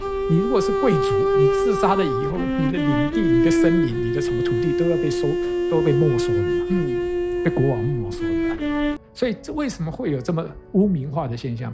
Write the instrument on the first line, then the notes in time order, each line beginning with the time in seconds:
viola
0.00 G4
2.35 C4
2.75 D4
3.12 E4
3.92 F4
8.19 E4
8.59 D4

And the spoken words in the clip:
你如果是贵族，你自杀了以后，你的领地、你的森林、你的什么土地都要被收，都要被没收的。嗯。被国王没收了，所以这为什么会有这么污名化的现象？